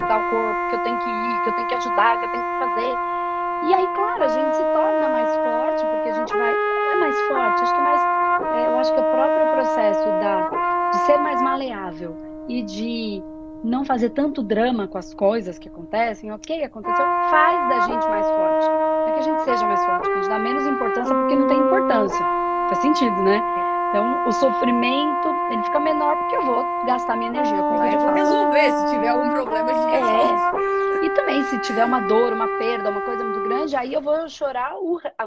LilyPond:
\new Staff \with { instrumentName = "trombone" } { \time 4/4 \tempo 4 = 57 f'1 | dis'2 gis'4 f'4 | dis'2 f'4 dis'4~ | dis'1 |
f'4 dis'4. f'8 g'4 | c'4 f'2.~ | f'2 d'2 | dis'8 f'8 g'2. | }